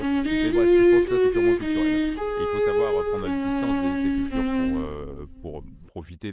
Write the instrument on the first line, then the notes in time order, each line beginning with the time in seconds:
viola
0.00 C#4
0.25 D#4
0.51 F4
1.07 F#4
1.32 F4
1.61 D#4
2.17 G#4
3.24 C#4
4.30 C4